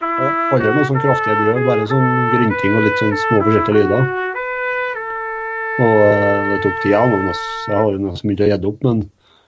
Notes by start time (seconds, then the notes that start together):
0.01 E4
0.59 F#4
0.93 A4
1.55 G#4
1.88 A4
2.49 B4
3.11 A4
3.40 E4
3.73 F#4
4.34 B4
4.94 A4